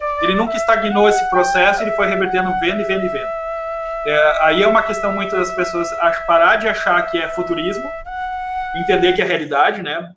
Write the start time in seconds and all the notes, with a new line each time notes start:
0.00 D5
0.45 E5
0.90 F#5
1.33 G5
1.77 E5
2.23 F#5
2.67 E5
8.05 F#5